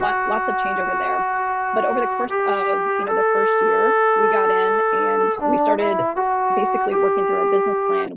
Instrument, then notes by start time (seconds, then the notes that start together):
trombone
0.00 F#4
2.29 G4
3.07 A4
5.40 D4
5.77 E4
6.15 F#4
6.91 G4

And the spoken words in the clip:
lot, lots of change over there. But over the course of you know the first year, we got in and we started basically working through our business plan.